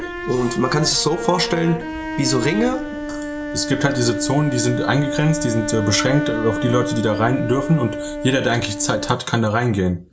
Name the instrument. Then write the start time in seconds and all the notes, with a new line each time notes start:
cello
0.00 F4
0.91 A#3
1.80 D#4
2.72 D4